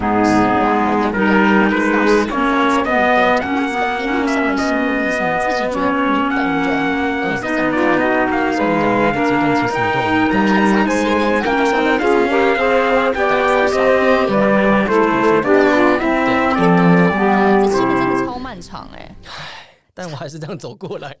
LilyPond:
<<
  \new Staff \with { instrumentName = "trumpet" } { \time 4/4 \tempo 4 = 105 gis'2 ais'4 b'4 | cis''4 dis''4 fis''4. e''8 | dis''2 cis''4 fis''4~ | fis''4 dis''8 d''8 dis''8 f''4.~ |
f''4 g''4 ais''4 gis''4 | g''4 f''2 g''4 | dis''4 d''4 c''4 d''4 | e''4 d''2 c''4 | }
  \new Staff \with { instrumentName = "saxophone" } { \time 4/4 dis'2 ais'4. gis'8 | fis'1~ | fis'1~ | fis'4. f'8 fis'4 b'4 |
ais'2. c''4 | ais'4 gis'8 ais'8 c''4 d''4 | c''4 b'4 a'4 g'8 f'8 | e'4 a'4 g'2 | }
  \new Staff \with { instrumentName = "clarinet" } { \time 4/4 b2 dis'2 | cis'4 b4 cis'8 b8 cis'4~ | cis'4 b4 cis'2~ | cis'4 dis'2. |
d'4 dis'2. | cis'8 dis'8 f'8 g'8 gis'4 g'4~ | g'2 e'4 d'4 | c'2 b4 e'4 | }
  \new Staff \with { instrumentName = "cello" } { \time 4/4 gis,4 gis4 g4 gis4 | ais4 b4 ais2 | b2. ais4~ | ais4 b4. ais8 gis4 |
ais4 dis'4 g4 gis4 | ais8 c'8 cis'4 c'4 b4 | c'4 g4 a4 b4 | c'4 f4 g4 c4 | }
>>